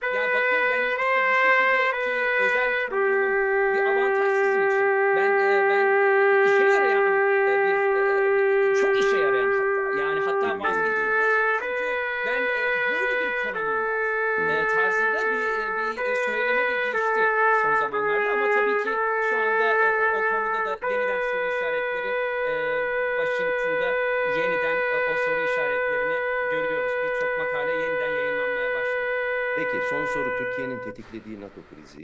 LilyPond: \new Staff \with { instrumentName = "trumpet" } { \time 4/4 \tempo 4 = 62 b'4 c''4 b'4 g'4~ | g'1~ | g'2. a'4 | b'2 a'2~ |
a'8 b'4 a'4 gis'4 a'8~ | a'4. b'2~ b'8~ | b'1~ | b'1 | }